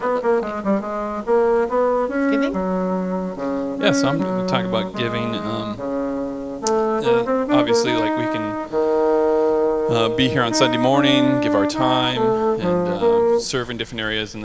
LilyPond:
\new Staff \with { instrumentName = "bassoon" } { \time 4/4 \tempo 4 = 143 b8 ais8 gis8 g8 gis4 ais4 | b4 cis'4 fis2 | cis4 cis'4 fis4.~ fis16 gis16~ | gis4.~ gis16 cis2 a16~ |
a8. ais8 c'8 d'8 ais8 dis'4~ dis'16~ | dis'8. dis2.~ dis16~ | dis4 dis'4 d'2 | dis'4 a4 f4 ais4 | }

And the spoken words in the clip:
would look like. Giving? Yeah, so I'm going to talk about giving. Um, uh, obviously, like we can uh, be here on Sunday morning, give our time, and uh, serve in different areas. And